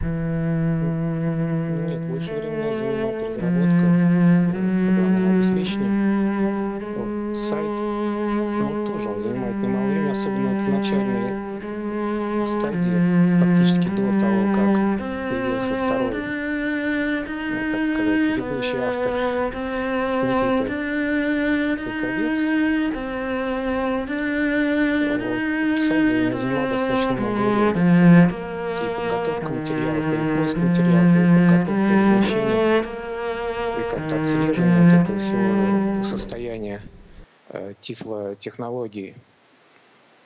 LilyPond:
\new Staff \with { instrumentName = "cello" } { \time 4/4 \tempo 4 = 53 e2 a4 f4 | fis4 g4 gis2~ | gis16 g2 gis4 f8.~ | f16 g4 c'4 d'4 dis'8.~ |
dis'16 b4 c'4 d'4 dis'8.~ | dis'16 c'4 d'4 dis'4 c'8. | gis8 f8 ais4 dis4 f4 | g8 a8 ais4 dis8 f8 g4 | }